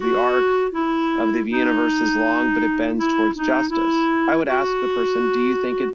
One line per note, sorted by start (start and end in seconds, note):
0.00 0.71 F#4
0.71 1.45 E4
1.50 2.96 D#4
2.96 3.33 E4
3.35 3.68 D#4
3.68 4.42 E4
4.46 5.93 F#4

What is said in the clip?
the arc of the universe is long, but it bends towards justice. I would ask the person, Do you think it